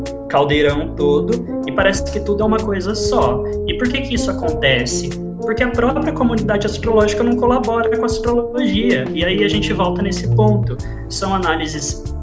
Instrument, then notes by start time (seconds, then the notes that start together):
tuba
0.00 C#4
0.97 F3
1.47 C4
1.94 C#4
2.44 F#3
2.93 G#3
3.90 C#4
4.17 C4
4.41 A#3
4.90 F3
5.38 A#3
5.86 D#3
6.38 C#3
6.83 G#3
7.80 A3
8.32 A#3
8.54 D4
8.79 G3
9.04 F3
9.30 D#3
9.76 F3
10.24 A#2